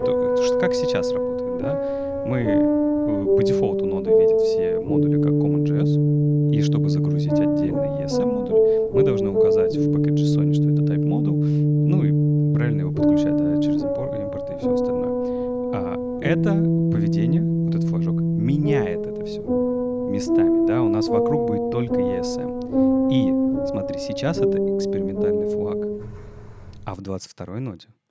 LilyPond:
\new Staff \with { instrumentName = "tuba" } { \time 4/4 \tempo 4 = 74 b2 cis'4 d'4 | g4 a4 d2~ | d4 d'8 cis'8 b8 a8 g8 a8 | d1 |
d'4 cis'4 b2 | e2. gis4 | b4 e'4 ais4 b4 | c'4 cis'4 g4 gis4 | }